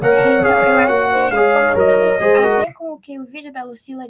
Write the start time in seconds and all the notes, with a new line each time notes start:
0.00 A#3 A#4 C#5 F#5
0.23 C4
0.42 C#4 G#4 F5
0.66 C4
0.87 A#3 F#4 F#5
1.11 C5
1.30 G#3 G#4 C#5 F5
1.74 F#3 A#4 D#5
2.20 G#3 G#4 C5
2.41 F#4 A#4